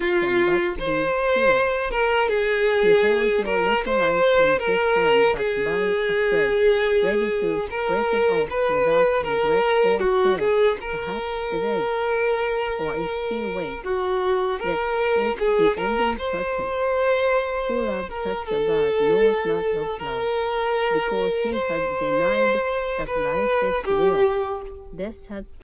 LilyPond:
\new Staff \with { instrumentName = "violin" } { \time 4/4 \tempo 4 = 78 f'4 c''4. ais'8 gis'4~ | gis'8 ais'8 c''4 ais'4 gis'4~ | gis'2 ais'4 b'4 | ais'4 fis'8 gis'8 ais'2~ |
ais'2 fis'4 ais'4 | gis'8 ais'8 c''2~ c''8 ais'8 | a'2 ais'2 | c''2 b'4 g'4 | }